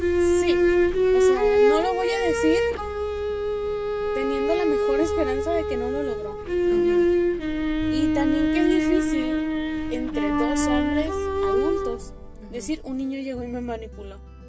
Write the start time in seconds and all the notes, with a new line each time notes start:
0.00 F4
0.93 F#4
1.36 G#4
1.82 A#4
2.76 G#4
6.47 F4
7.39 D#4
10.13 D4
11.06 G4